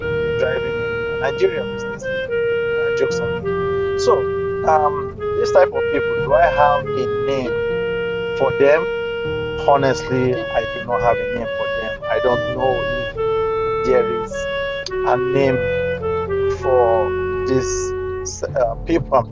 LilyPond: \new Staff \with { instrumentName = "clarinet" } { \time 4/4 \tempo 4 = 105 ais'2.~ ais'8 c''8 | ais'2 g'2~ | g'4 gis'4 ais'4 c''4 | gis'4 ais'2.~ |
ais'2 cis''4 b'4 | cis''4 d''4 cis''4 a'4~ | a'4 cis''4 fis'4 b'4 | a'8 g'8 fis'2. | }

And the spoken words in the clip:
driving in Nigeria, precisely. Uh, jokes on me. So, um, this type of people, do I have a name for them? Honestly, I do not have a name for them. I don't know if there is a name for these uh, people I'm